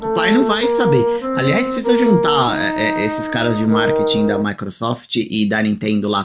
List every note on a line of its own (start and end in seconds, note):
0.00 0.60 A3
0.60 1.20 A#3
1.20 1.81 C4
1.83 2.44 A#3
2.46 3.68 D#4
3.68 4.44 D#3